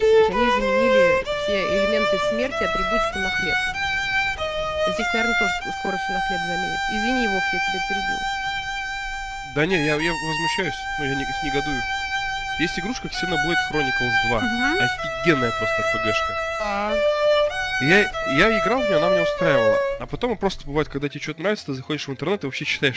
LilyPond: \new Staff \with { instrumentName = "violin" } { \time 4/4 \tempo 4 = 96 a'8 b'8 c''4 d''2 | e''4 fis''4 g''4 dis''4 | f''4 g''2.~ | g''2.~ g''8 gis''8 |
ais''4 g''2.~ | g''4 fis''4 g''4 fis''4 | e''2. d''4 | fis''4 e''4 d''4 cis''4 | }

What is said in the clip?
То есть они заменили все элементы смерти, атрибутику на хлеб. Здесь, наверное, тоже скоро все на хлеб заменит. Извини, Вов, я тебя перебил. Да не, я, я возмущаюсь, но я не, негодую. Есть игрушка Xenoblade Chronicles 2. Угу. Офигенная просто РПГшка. А, я, я играл в нее, она меня устраивала. А потом просто бывает, когда тебе что-то нравится, ты заходишь в интернет и вообще читаешь,